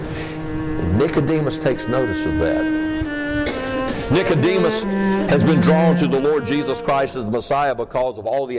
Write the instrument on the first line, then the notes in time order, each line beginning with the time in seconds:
cello
0.00 D#3
1.74 D#4
3.05 D4
3.50 C4
3.94 A#3
4.38 A3
4.82 G3
5.25 F3
6.18 A#3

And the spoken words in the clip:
And Nicodemus takes notice of that. Nicodemus has been drawn to the Lord Jesus Christ as the Messiah because of all the